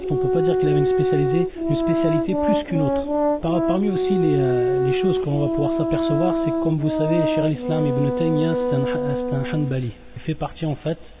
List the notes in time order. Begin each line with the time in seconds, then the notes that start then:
0.00 F#4
1.55 E4
2.27 D4
2.67 C#4
3.03 D4
3.43 E4
3.78 F#4
5.28 E4
6.78 D#4
7.52 B3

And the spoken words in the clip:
On ne peut pas dire qu'il avait une, une spécialité plus qu'une autre. Par, parmi aussi les, euh, les choses va pouvoir s'apercevoir, c'est que comme vous savez, Cheikh al-Islam ibn Taymiyyah, c'est un, un Hanbali. Il fait partie en fait